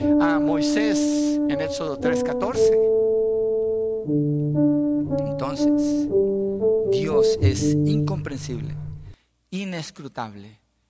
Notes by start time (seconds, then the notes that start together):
0.00 D4
1.49 C#4
2.02 B3
2.53 A3
4.05 D3
4.54 D4
5.09 C#4
5.57 D4
6.09 G3
6.60 A3
6.85 G3
7.10 A3
7.40 G2
7.58 D3